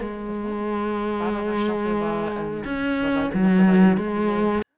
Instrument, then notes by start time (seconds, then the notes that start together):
cello
0.00 G#3
2.64 C#4
3.33 F#3
3.97 G#3